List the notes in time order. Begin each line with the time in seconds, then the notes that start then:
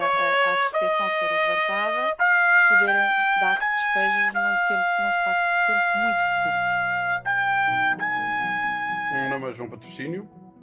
0.00 C#5
0.72 D#5
2.18 F5
2.87 G5
3.60 G#5
4.33 F5
7.25 G5
7.98 G#5